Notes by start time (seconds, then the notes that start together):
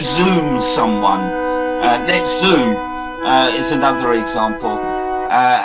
0.00 B3 D#4 B4 F#5
3.17 E4 G#5
4.59 D#4 F#4 F#5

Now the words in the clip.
zoom someone uh, let's zoom uh, is another example. Uh,